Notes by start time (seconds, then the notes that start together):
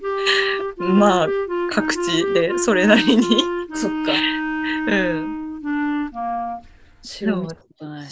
0.00 G4
0.77 F4
1.23 G4
1.47 F4
1.72 D#4
1.94 F4
2.18 G4
2.46 F4
2.67 D#4
3.18 F4
3.67 D#4
5.61 D4
6.11 A#3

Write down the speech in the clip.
まあ、各地でそれなりに。そっか。うん。城見たことない。